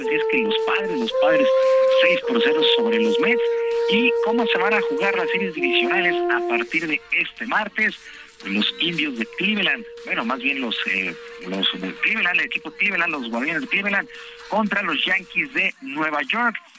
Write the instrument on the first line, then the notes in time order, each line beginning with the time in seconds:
horn
0.00 A4
1.10 C5
2.23 A#4
5.56 F4
6.67 A#4